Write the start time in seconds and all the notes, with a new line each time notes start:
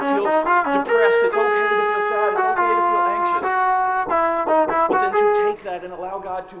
0.00 C#4
0.24 D#4
0.46 F4
0.65 C#4
0.88 A#4
1.32 G#4
2.36 F#4
2.57 F4
3.42 F#4
4.09 E4
4.47 D#4
4.69 E4
4.92 F#4
5.12 G#4